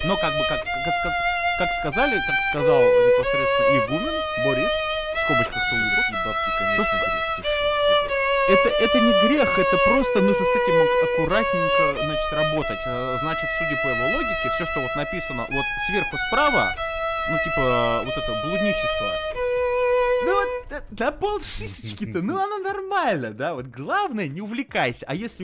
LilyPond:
\new Staff \with { instrumentName = "violin" } { \time 4/4 \tempo 4 = 93 dis''4 f''2 g''4 | b'4 cis''4 dis''2 | e''8 fis''4 e''2 d''8~ | d''8 cis''4 d''4 cis''4 b'8~ |
b'4. cis''4 dis''4 e''8~ | e''1 | gis''4 fis''4 e''2 | dis''2 b'2 | }